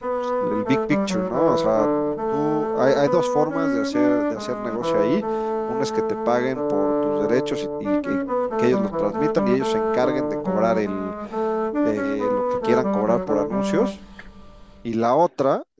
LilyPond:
\new Staff \with { instrumentName = "bassoon" } { \time 4/4 \tempo 4 = 138 b4. a8 g8 fis8 e4 | d4 a2 b4 | cis'4 d'4 gis4 e4 | a2. d4~ |
d2 d'8 cis'8 b8 a8 | g8 e8 a8 g8 a4 d4 | fis4 gis4 a4 d'8 cis'8 | b4 a8 g8 fis8 d8 g4 | }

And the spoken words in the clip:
el big picture, ¿no? O sea, tú, hay, hay dos formas de hacer, de hacer negocio ahí. Una es que te paguen por tus derechos y, que, ellos lo transmitan y ellos se encarguen de cobrar el, eh, lo que quieran cobrar por anuncios. Y la otra,